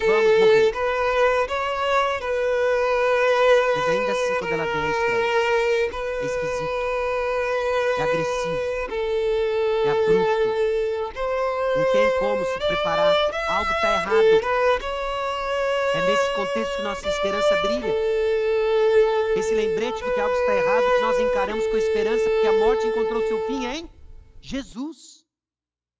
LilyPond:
\new Staff \with { instrumentName = "violin" } { \time 4/4 \tempo 4 = 81 a'4 b'4 cis''4 b'4~ | b'2 ais'2 | b'1 | a'2. c''4~ |
c''4 d''4 e''4 a'8 b'8 | cis''2. d''4 | a'2. b'4~ | b'4 a'2. | }